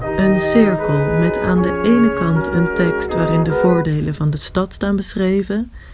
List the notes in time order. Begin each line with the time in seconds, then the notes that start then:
0.00 D#3 D#4 G4 D#5
0.78 G#3 G#4 B4
1.17 F#3
1.56 F3 C#4 C#5
1.93 C#3
2.33 F#3 F#4 A#4
2.71 G#3
3.08 B3 D#4 G#4
3.46 G#3 B3 A#4
3.67 B4